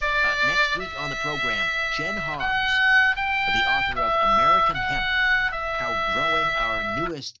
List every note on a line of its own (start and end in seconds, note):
0.01 0.79 D5
0.79 2.37 E5
2.39 3.16 F#5
3.16 3.95 G5
3.95 4.74 E5
4.74 5.51 F#5
5.51 7.09 E5